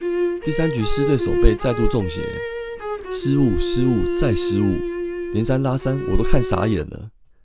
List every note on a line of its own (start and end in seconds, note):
0.01 0.41 F4
0.42 0.79 A#4
0.79 1.18 G#4
1.18 1.58 F4
1.59 1.99 G#4
2.00 2.80 A#4
2.80 3.00 G#4
3.04 3.20 F#4
3.20 5.79 F4
5.79 6.79 F#4